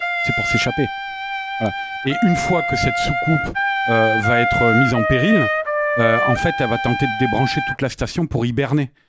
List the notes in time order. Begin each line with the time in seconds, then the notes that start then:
0.00 F5
0.67 G5
2.09 F5
3.54 G5
4.23 F5
4.93 D#5
5.65 D5
6.35 G5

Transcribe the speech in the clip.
c'est pour s'échapper. Voilà. Et une fois que cette soucoupe euh, va être mise en péril, euh, en fait, elle va tenter de débrancher toute la station pour hiberner.